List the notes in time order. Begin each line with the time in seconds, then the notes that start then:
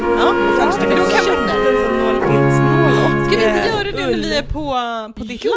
0.00 A#3 C#4 F4 A#4
0.39 G#3
0.75 F#3 A#4 D#5
1.48 G#3 C4 G#4
1.85 F#4
2.22 C#3 G#3 F4 C#5